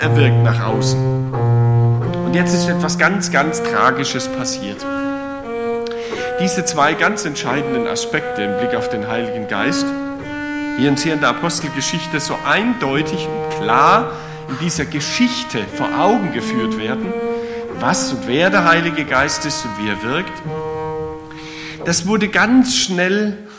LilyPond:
\new Staff \with { instrumentName = "double bass" } { \time 4/4 \tempo 4 = 88 ais,4 c4 ais,4 f4~ | f4 ais4 c'4 cis'4 | ais4 b4 gis4 ais4 | b2 cis'4 d'4~ |
d'4 dis'2 dis4~ | dis2 dis'4 d'4 | a4 ais4 c'4 d'4 | dis'2 dis2 | }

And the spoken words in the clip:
er wirkt nach außen. Und jetzt ist etwas ganz, ganz Tragisches passiert. Diese zwei ganz entscheidenden Aspekte im Blick auf den Heiligen Geist, die uns hier in der Apostelgeschichte so eindeutig und klar in dieser Geschichte vor Augen geführt werden, was und wer der Heilige Geist ist und wie er wirkt, das wurde ganz schnell